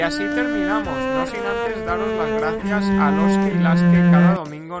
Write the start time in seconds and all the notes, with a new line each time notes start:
0.00 D4
0.85 C4
1.28 A#3
1.70 A3
2.61 G3
3.51 F3